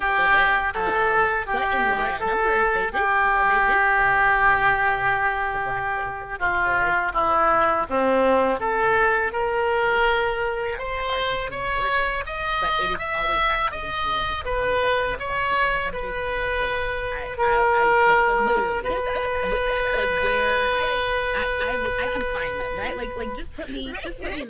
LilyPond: \new Staff \with { instrumentName = "oboe" } { \time 4/4 \tempo 4 = 82 g'4 a'4 g'4 a'4 | g'1~ | g'8. f'4 e'4 c'4 a'16~ | a'8. ais'2 c''4 cis''16~ |
cis''8. dis''4 e''4 dis''4 b'16~ | b'8. cis''4 b'2 ais'16~ | ais'4.~ ais'16 b'2~ b'16~ | b'1 | }